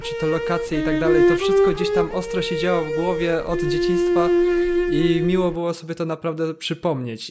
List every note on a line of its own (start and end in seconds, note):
0.01 0.71 A#4
0.72 1.04 D#4
1.04 1.39 F4
1.39 1.74 G4
1.75 2.10 G#4
2.11 3.49 A#4
3.49 5.56 F4